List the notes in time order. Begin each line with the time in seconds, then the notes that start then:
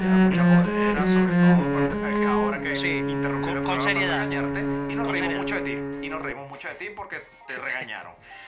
0.00 F#3
0.33 F3
0.65 G#3
0.98 F#3
1.29 F3
1.59 C#3
1.91 G#3
2.55 C#3